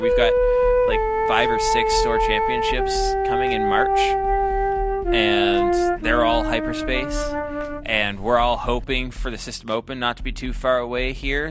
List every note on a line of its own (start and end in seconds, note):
0.00 0.91 B4
0.91 2.75 A4
2.76 5.04 G4
5.04 5.96 F4
6.01 6.91 D#4
6.91 7.84 D4